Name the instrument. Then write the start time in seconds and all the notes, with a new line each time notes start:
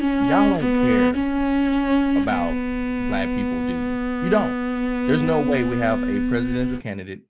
viola
0.00 C#4
0.61 B3
1.14 C#4
2.28 B3